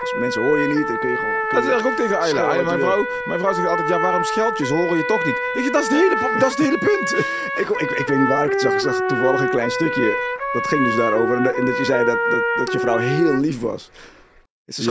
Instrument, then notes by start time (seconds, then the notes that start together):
trumpet
0.00 B4
0.75 A4
2.31 B4
3.45 A4
4.61 B4
5.76 A4
6.50 C#5
7.73 B4
8.07 A4
8.47 G4
8.83 F#4
9.61 B4
10.39 C#5
11.14 F#4
11.53 B4
11.92 A#4
12.67 F#4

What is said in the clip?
Dus mensen horen je niet. Dan kun je gewoon... kun Dat zeg ik ook tegen Ayla. Mijn, vrouw, mijn vrouw zegt altijd, ja waarom scheld je? Ze horen je toch niet. Ik dat is het hele, dat is het hele punt. Ik, ik, ik weet niet waar ik het zag. Ik zag toevallig een klein stukje. Dat ging dus daarover. En dat, en dat je zei dat, dat, dat je vrouw heel lief was. Het is Ja.